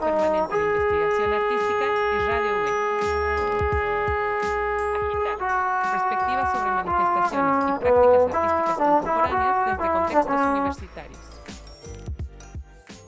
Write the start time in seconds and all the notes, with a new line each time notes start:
0.00 D#4
0.50 G#4
5.39 F#4
6.86 F4
7.31 C#4
7.81 B3
8.32 E4
8.78 D4
9.05 E4
9.30 F#4
9.78 E4
10.12 D4
10.27 C#4